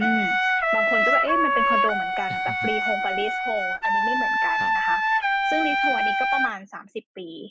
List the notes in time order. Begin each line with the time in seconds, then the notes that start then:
0.00 F#5
0.62 E5
1.27 C#5
1.88 F#5
3.81 A5
5.21 G5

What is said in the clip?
ม บางคนก็แบบเอ๊ะมันเป็นคอนโดเหมือนกันแต่ freehold กับ leasehold อันนี้ไม่เหมือนกันครับนะคะ ซึ่ง leasehold อันนี้ก็ประมาณสามสิบปี